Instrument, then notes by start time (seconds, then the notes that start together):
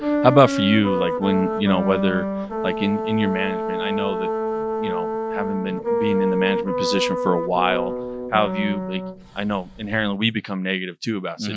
bassoon
0.00 D4
0.40 C#4
0.82 B3
1.20 A3
1.64 G3
2.48 A3
5.83 A#3
6.64 B3
7.51 B2
8.32 F#3